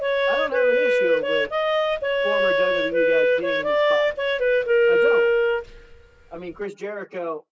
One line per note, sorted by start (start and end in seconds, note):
0.00 0.49 C#5
0.51 1.22 B4
1.22 1.46 C#5
1.50 1.99 D#5
2.01 2.92 C#5
2.92 3.41 B4
3.42 3.63 C#5
3.63 4.12 D5
4.17 4.40 C#5
4.40 4.64 B4
4.65 5.63 A#4